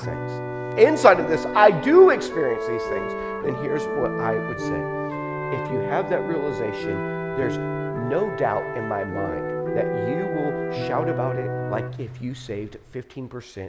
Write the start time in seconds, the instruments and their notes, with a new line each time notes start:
0.00 tuba B2, trombone D4, horn F#4, trumpet B4
1.18 tuba B3
1.72 horn G#4
2.28 tuba A3, trombone E4, horn A4, trumpet C#5
2.85 tuba G3
3.42 tuba F#3, trombone A3, trumpet D5
3.96 tuba E3
4.54 tuba D3, trombone D4, horn G4
5.11 horn F#4, trumpet C5
5.68 tuba G3, horn G4, trumpet B4
6.24 tuba F#3
6.78 tuba E3, trombone E4
7.39 tuba D3
7.94 tuba C#3, trumpet A4
9.07 tuba D#3, trombone B3, horn F#4
9.62 tuba E3, trumpet G4
10.20 horn E4
10.75 tuba B2, trumpet F#4
11.33 horn D#4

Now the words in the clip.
things, inside of this, I do experience these things, then here's what I would say. If you have that realization, there's no doubt in my mind that you will shout about it like if you saved 15%